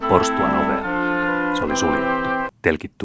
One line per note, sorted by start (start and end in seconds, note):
0.00 0.39 A3
0.00 0.84 C4
0.00 0.81 E4
0.00 1.26 A4
0.39 0.81 G3
0.81 1.65 F3
0.81 1.64 D4
0.81 1.65 F4
1.26 1.66 B4
1.64 2.48 E3
1.64 2.48 C4
1.64 2.49 G4
1.64 2.49 C5